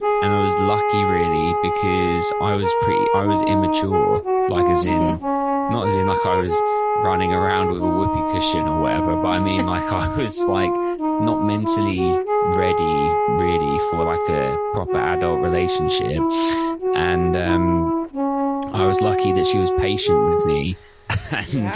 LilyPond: \new Staff \with { instrumentName = "saxophone" } { \time 4/4 \tempo 4 = 93 gis'1 | ais'4 dis'4 gis'8 fis'8 f'8 dis'8 | cis'4 ais'4 gis'2 | dis'1 |
f'4 dis'4 e'8 fis'8 gis'4~ | gis'2. fis'4~ | fis'4 e'4 fis'4 e'4 | cis'4 fis'2 gis'4 | }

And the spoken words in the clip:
and I was lucky really because I was pretty, I was immature, like as in, mm-hmm. not as in like I was running around with a whoopee cushion or whatever, but I mean like I was like not mentally ready really for like a proper adult relationship. And, um, I was lucky that she was patient with me and yeah.